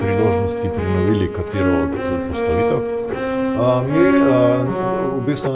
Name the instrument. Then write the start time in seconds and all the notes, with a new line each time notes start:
double bass
0.00 A#3
0.77 G#3
1.53 C#4
1.96 C4
2.32 A#3
3.13 C4
3.88 C#4
4.66 F#3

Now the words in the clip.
priložnosti prenovili katero od postavitev? Mi v bistvu